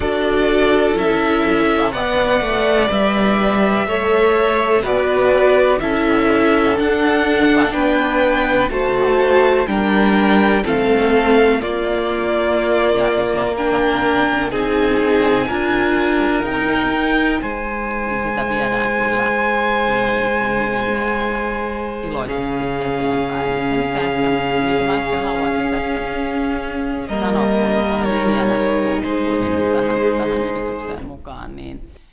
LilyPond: <<
  \new Staff \with { instrumentName = "violin" } { \time 4/4 \tempo 4 = 62 d''4 e''4 fis''4 e''4~ | e''4 d''4 e''4 fis''4 | g''4 a''4 g''4 f''4 | d''2 g''4 gis''4~ |
gis''4 g''4 gis''2~ | gis''2. f''4~ | f''1 | dis''4 cis''4 c''2 | }
  \new Staff \with { instrumentName = "violin" } { \time 4/4 a'2 d''2 | cis''4 b'4 a'2 | b'4 c''4 ais'4 a'4 | f'2 ais'4 gis'4 |
ais'2 c''2~ | c''2. gis'4~ | gis'1 | ais'2 gis'2 | }
  \new Staff \with { instrumentName = "viola" } { \time 4/4 fis'4 e'4 b'2 | a'4 fis'4 e'4 d'4~ | d'4 fis'4 d'4 c'4 | ais2 d'4 dis'4 |
f'4 dis'2.~ | dis'2. cis'4~ | cis'1 | ais4 dis'2. | }
  \new Staff \with { instrumentName = "cello" } { \time 4/4 d'4 cis'4 b8 a8 g4 | a4 b4 cis'4 d'4 | b4 a4 g4 a4 | ais2. c'4 |
d'4 dis'4 gis2~ | gis2. cis4~ | cis2 cis'2 | g2 gis2 | }
>>